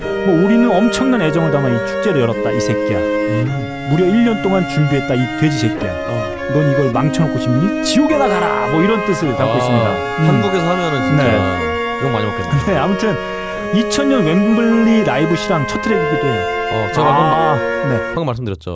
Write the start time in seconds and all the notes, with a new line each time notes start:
0.00 G3 A#3 A#4 D#5
1.19 C#5
2.30 G#3 D#4 G#4 C5
3.46 C#3 C#4 F5
5.19 D#4
5.76 C#4 D#5
5.82 F4
6.37 C#5
6.93 C4 D#4 D#5
8.08 G#3 G#4 C5
9.23 C#4 C#5 F5
10.97 C4
11.54 A#3 A#4
12.70 F#3 D#5
13.56 G#3 G#4
14.70 C5
15.87 A3 F4 F5
17.00 A#3 A#4 C#5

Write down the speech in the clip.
뭐 우리는 엄청난 애정을 담아 이 축제를 열었다 이 새끼야. 음. 무려 1년 동안 준비했다 이 돼지 새끼야. 어. 넌 이걸 망쳐놓고 싶니? 지옥에나 가라. 뭐 이런 뜻을 담고 아, 있습니다. 음. 한국에서 하면은 진짜 네. 욕 많이 먹겠네요. 네, 아무튼 2000년 웸블리 라이브 실황 첫 트랙이기도 해요. 어, 제가 방금, 마- 아, 네. 방금 말씀드렸죠.